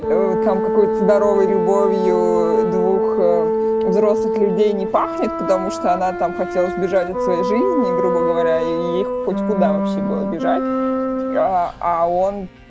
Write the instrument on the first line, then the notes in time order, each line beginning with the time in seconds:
bassoon
0.00 A3
4.91 E4
6.03 F4
7.11 B3
9.29 G3
10.36 C4